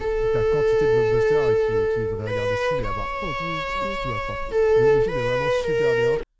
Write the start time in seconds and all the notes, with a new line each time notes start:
0.00 A4
2.26 B4
2.83 C#5
4.51 A4
5.08 B4
5.64 A#4